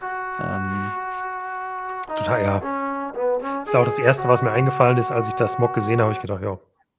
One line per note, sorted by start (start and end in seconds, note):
0.01 2.08 F#4
2.08 2.60 D#4
2.62 3.14 C#4
3.14 3.40 B3
3.40 3.66 C#4
3.66 4.17 G#4
4.17 6.26 F#4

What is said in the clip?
Ähm, Total, ja. Ist auch das Erste, was mir eingefallen ist, als ich das Mock gesehen habe, habe ich gedacht, ja,